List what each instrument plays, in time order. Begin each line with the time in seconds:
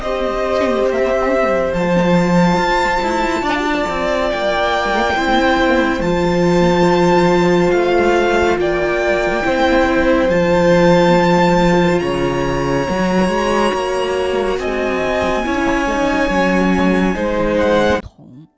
0.00 cello C4, viola G4, violin C5 D#5
0.91 violin E5
1.73 cello F3, viola F4, violin A5
2.56 cello F4
3.02 cello E4
3.42 cello D4, violin D5
3.89 cello C4
4.30 cello A#3, violin G5
5.16 cello C4, viola E4, violin C5
5.99 cello F3, viola F4, violin A5
7.71 cello A3, violin F5
8.57 cello A#3, violin D5 G5
9.42 cello C4, viola E4, violin C5
10.28 cello F3, viola F4, violin A5
11.99 cello C#3, violin C#5 A#5
12.88 cello F#3, viola F#4
13.28 cello G#3
13.74 cello A#3
14.59 cello C4, violin D#5 G#5
15.44 cello C#4, viola E4, violin C#5
15.88 viola D#4
16.29 cello F#3, viola C#4
17.14 cello G#3, viola D#4, violin C5
17.57 violin F#5